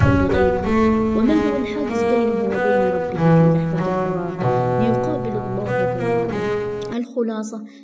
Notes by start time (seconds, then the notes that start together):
0.00 C#4
0.32 B3
0.65 A3
1.26 G#3
1.89 A#3
2.53 B3
3.16 E3
3.78 F#3
4.42 B2
5.67 B3
5.99 A#3
6.31 G#3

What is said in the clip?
أو لغيره؟ وما هو الحاجز بينه وبين ربه في لحظة الفراق؟ ليقابل الله وهو راض. الخلاصة